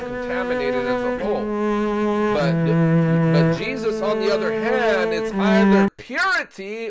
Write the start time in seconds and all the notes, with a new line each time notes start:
0.00 B3
1.21 G#3
2.39 E3
3.57 A3
5.32 G3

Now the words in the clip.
contaminated as a whole. But but Jesus, on the other hand, it's either purity